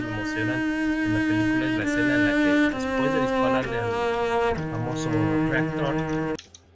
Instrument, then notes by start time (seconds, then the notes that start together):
cello
0.00 D#4
1.82 D4
2.71 C4
3.64 A#3
4.56 D#3